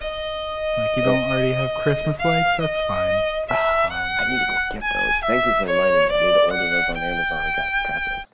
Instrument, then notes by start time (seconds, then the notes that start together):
violin
0.00 D#5
2.18 F5
2.59 D#5
3.48 E5
3.89 F#5
4.80 G#5
5.22 E5
5.67 C#5
6.09 D5
6.50 F#5
6.94 G5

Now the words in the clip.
Like you don't already have Christmas lights? That's fine. that's fine. I need to go get those. Thank you for reminding me. I need to order those on Amazon and got, grab those.